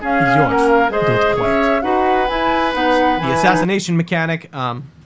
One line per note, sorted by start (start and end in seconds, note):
0.00 0.89 C#4
0.00 0.47 C#4
0.00 0.45 G#4
0.00 0.49 F5
0.49 0.89 A#3
0.49 0.91 A#4
0.49 0.68 F#5
0.68 0.90 F5
0.89 1.34 G#3
0.89 1.80 G#4
0.89 1.36 C5
0.89 1.37 D#5
1.36 1.83 C#4
1.36 1.81 C#5
1.36 1.82 E5
1.82 2.29 D#4
1.82 2.27 F#4
1.82 3.65 B4
1.82 2.27 F#5
2.27 2.72 E4
2.27 2.74 E4
2.27 2.73 G#5
2.72 3.20 B3
2.72 3.18 D#4
2.72 3.18 F#5
3.18 3.65 E3
3.18 3.43 E4
3.18 3.64 G#5
3.43 3.65 D#4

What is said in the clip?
He's yours. Do it quiet. The assassination mechanic um,